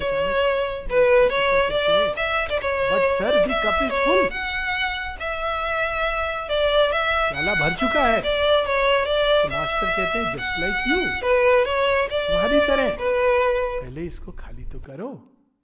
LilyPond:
\new Staff \with { instrumentName = "violin" } { \time 4/4 \tempo 4 = 139 cis''2 b'4 cis''4 | d''4 e''8. d''16 cis''4. d''8 | e''4 cis''4 fis''2 | e''2. d''4 |
e''4 fis''4 e''4 d''4 | cis''4 d''4 e''2 | fis''2 b'4 cis''4 | d''2 b'2 | }